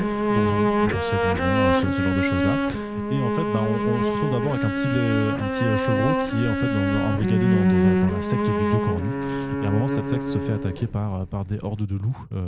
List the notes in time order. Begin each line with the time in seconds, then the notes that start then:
0.00 G#3
0.92 A#3
1.38 C4
1.82 C#4
2.72 G#3
4.49 C#4
5.39 C4
6.28 C#4
7.21 F#3
8.08 G#3
8.97 C#3